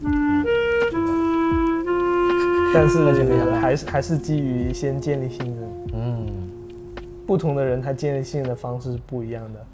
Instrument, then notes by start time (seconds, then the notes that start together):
clarinet
0.00 D4
0.44 A#4
0.91 E4
1.84 F4
3.26 E4
3.72 F4